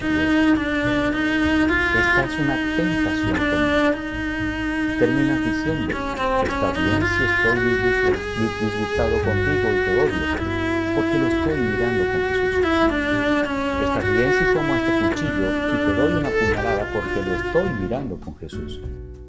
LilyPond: \new Staff \with { instrumentName = "cello" } { \time 4/4 \tempo 4 = 107 dis'4 d'4 dis'4 f'4 | dis'2 d'4 dis'4~ | dis'2~ dis'8 cis'8 c'8 cis'8 | dis'8 f'4 fis'4 gis'4.~ |
gis'8 fis'4. dis'8 e'4.~ | e'8 fis'2 e'8 d'4 | cis'4 fis'4 e'4 d'4~ | d'4 a'8 g'8 f'2 | }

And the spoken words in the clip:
tu ego. Esta es una tentación común. Terminas diciendo, está bien si estoy disgustado contigo y te odio, porque lo estoy mirando con Jesús. Está bien si tomo este cuchillo y te doy una puñalada porque lo estoy mirando con Jesús.